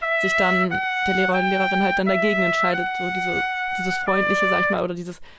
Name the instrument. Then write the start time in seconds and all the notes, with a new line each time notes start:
trumpet
0.01 E5
0.69 F#5
1.33 G5
2.05 E5
2.73 F#5
4.06 D5